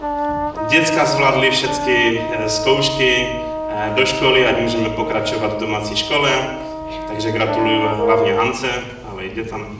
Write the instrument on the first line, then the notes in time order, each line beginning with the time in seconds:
trombone
0.00 D4
0.55 D#4
1.64 D4
2.13 D#4
7.45 D4
7.96 A#3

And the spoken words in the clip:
Děcka zvládly všechny eh, zkoušky eh, do školy, ať můžeme pokračovat v domácí škole, takže gratuluju hlavně Hance, ale i dětem.